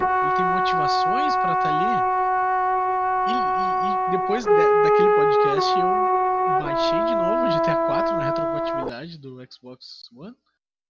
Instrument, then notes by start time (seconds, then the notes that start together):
trombone
0.00 F#4
4.45 G#4
5.56 F#4
6.64 E4